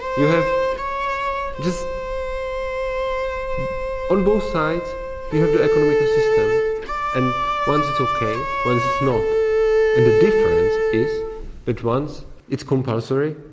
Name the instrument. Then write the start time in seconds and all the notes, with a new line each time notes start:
viola
0.00 C5
0.77 C#5
1.53 C5
5.31 A4
6.87 D5
8.34 C#5
9.11 A4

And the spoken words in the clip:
you have just on both sides you have the economical system, and once it's okay, once it's not, and the difference is that once it's compulsory